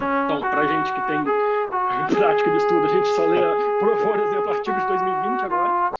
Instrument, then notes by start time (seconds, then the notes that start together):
trombone
0.00 C#4
0.42 F#4
1.26 G#4
1.71 F#4
2.12 G#4
4.65 F#4
5.49 F4